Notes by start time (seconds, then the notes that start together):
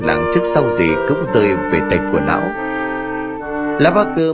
0.00 A#3 F4 D5
0.43 A#4
0.83 E3 G4 C5
1.25 F#3 D4 A4
1.66 G3 A#4
2.13 G4
2.52 C3 D#4 A4
3.38 D3 D4 F#4
3.80 C4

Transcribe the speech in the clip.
làng trước sau gì cũng rơi về tay của lão. Lão ba cơ